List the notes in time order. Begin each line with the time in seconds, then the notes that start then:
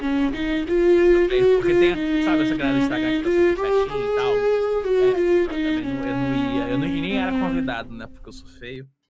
0.00 C#4
0.33 D#4
0.68 F4
1.28 F#4
1.62 F4
1.94 D#4
2.60 C#4
2.90 D#4
3.24 F4
3.56 G4
3.89 G#4
4.84 F#4
5.15 F4
5.50 D#4
5.82 C#4
7.09 C4